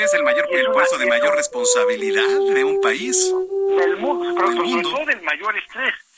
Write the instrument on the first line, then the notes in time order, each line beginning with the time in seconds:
horn
0.00 D5
0.48 C5
0.98 D5
1.52 B4
1.97 G4
3.00 F#4
3.48 G4
3.97 F4